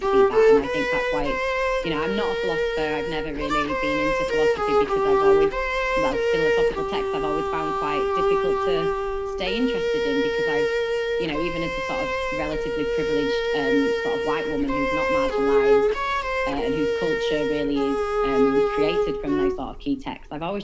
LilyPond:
\new Staff \with { instrumentName = "viola" } { \time 4/4 \tempo 4 = 98 g'8 a'8 b'4 c''4 ais'4~ | ais'4. c''16 d''16 c''4 ais'8 gis'8 | g'4 c''4 ais'4 g'4~ | g'2.~ g'8 ais'8~ |
ais'2~ ais'8 c''4.~ | c''8 ais'2.~ ais'8 | c''4 gis'4 cis''8 c''8 ais'4~ | ais'4 gis'2~ gis'8 fis'8 | }